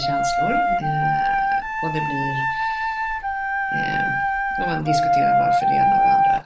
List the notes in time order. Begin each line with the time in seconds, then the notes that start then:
0.00 F5
0.81 G5
1.60 A5
3.21 G5
4.84 F5
5.59 G5